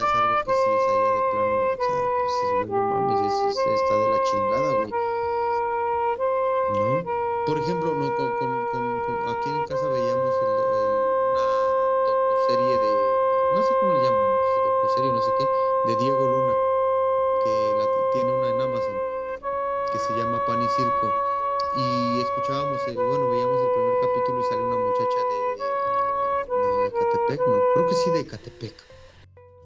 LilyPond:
\new Staff \with { instrumentName = "saxophone" } { \time 4/4 \tempo 4 = 68 d''8 c''4. b'4 g'4 | c''4. ais'4. c''4 | ais'2. c''4~ | c''1~ |
c''1~ | c''2 cis''2~ | cis''2 b'2~ | b'4 cis''4 b'8 ais'8 b'4 | }